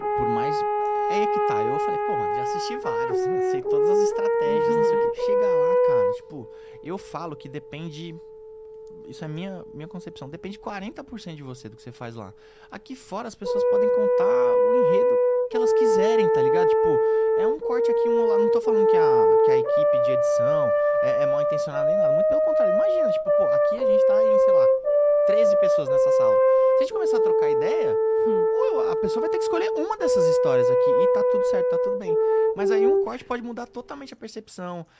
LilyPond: \new Staff \with { instrumentName = "horn" } { \time 4/4 \tempo 4 = 58 gis'2~ gis'8. ais'16 fis'8 gis'8 | ais'4 b'4 a'2~ | a'1~ | a'4 b'2 a'4~ |
a'4 ais'4 a'4 d''4~ | d''4 dis''4. d''8 c''4 | d''4 c''4 a'2~ | a'4 b'2 a'8 g'8 | }